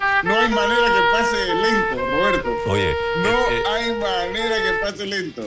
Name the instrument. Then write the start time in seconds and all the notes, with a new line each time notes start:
oboe
0.00 G4
0.24 A4
0.50 A#4
1.47 A4
1.96 C5
2.43 A#4
4.37 A4